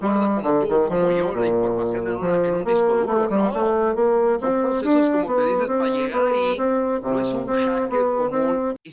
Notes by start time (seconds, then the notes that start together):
0.01 G3
0.43 D3
0.69 D#3
0.89 F3
1.32 A#2
2.21 F3
2.64 A#3
3.06 A3
3.29 G3
3.53 A3
3.95 A#3
4.40 C4
4.83 D4
5.26 B3
5.66 C4
6.12 B3
6.57 C4
7.02 C3
7.46 C4
7.89 B3
8.30 C4